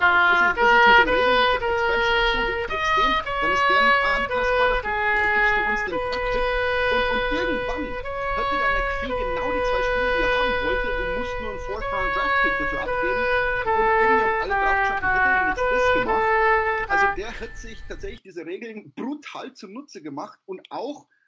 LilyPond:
\new Staff \with { instrumentName = "oboe" } { \time 4/4 \tempo 4 = 112 f'4 ais'4 b'4 ais'4~ | ais'4 dis''4 cis''2 | b'4 gis'2 b'4~ | b'2. cis''4~ |
cis''4 b'2.~ | b'2 cis''2 | b'4. a'4. g'4 | fis'4 b'4 a'4. g'8 | }